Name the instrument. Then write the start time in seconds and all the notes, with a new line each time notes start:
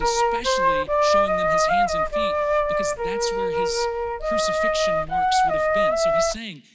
flute
0.00 A#4
0.43 C5
0.87 D5
1.27 D#5
1.68 F5
1.87 D#5
2.11 D5
2.96 A#4
4.20 D#5
5.08 F#5
5.48 D#5
5.90 E5